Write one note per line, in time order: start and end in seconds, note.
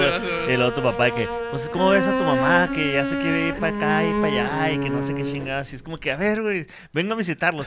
0.00 1.75 A#3
1.75 2.65 C4
2.65 3.55 C#4
3.58 4.47 G#3
4.49 5.39 C#3